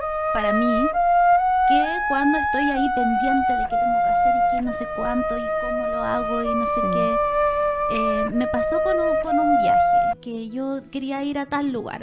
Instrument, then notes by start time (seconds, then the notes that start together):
flute
0.00 D#5
0.93 F5
1.37 F#5
1.83 G#5
2.74 F#5
3.69 F5
4.64 D#5
6.44 D5
8.31 D#5
9.25 F5